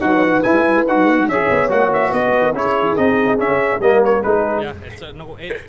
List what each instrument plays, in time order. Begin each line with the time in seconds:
0.00 tuba D#4, trombone F#4, horn B4, trumpet F#5
0.42 trombone E4, tuba E4, trumpet G#5
0.87 tuba D#4, trombone F#4, trumpet F#5
1.28 tuba C#4, trombone G#4, horn C#5, trumpet E5
1.50 tuba B3
1.68 tuba A#3, trombone F#4, trumpet F#5
1.93 trumpet E5
2.12 tuba B3, horn B4, trumpet D#5
2.52 tuba C#4, trombone E4, horn G#4, trumpet C#5
2.96 tuba C4, trombone D#4, trumpet D#5
3.37 trombone C#4, tuba C#4, trumpet E5
3.79 tuba G3, trombone A#3, horn A#4, trumpet D#5
4.04 trumpet C#5
4.21 tuba G#3, trombone D#4, horn G#4, trumpet B4